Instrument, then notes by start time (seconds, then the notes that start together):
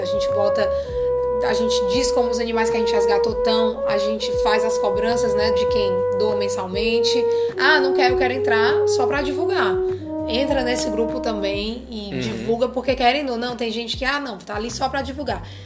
horn
0.00 C#5
0.84 B4
2.49 A#4
3.32 B4
3.74 C#5
4.18 B4
6.72 A#4
7.53 F#4
8.31 G#4
9.18 F#4
9.98 D#4